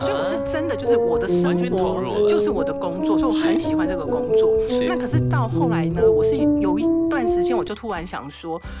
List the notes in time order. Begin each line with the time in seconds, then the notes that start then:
0.00 C#4
0.84 A#3
1.27 F3
1.71 F#3
2.13 G#3
2.56 C#4
2.98 D#4
3.40 E4
3.63 D#4
3.83 C#4
4.07 B3
4.28 A3
4.68 B3
5.12 B2
5.52 E3
5.97 A3
6.38 D4
6.80 E4
7.22 F4